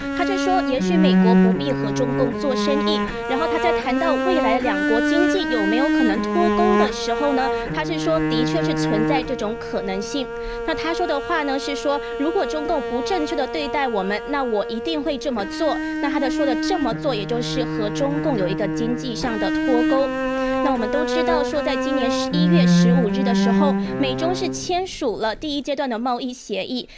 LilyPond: \new Staff \with { instrumentName = "cello" } { \time 4/4 \tempo 4 = 78 cis'4 fis4 cis4 gis4 | ais4 c'4 d'4 dis'4 | gis4 ais4 dis2 | ais1~ |
ais1 | dis'2 dis2~ | dis4 dis'4 c'4 b4 | c'4 f4 g4 c4 | }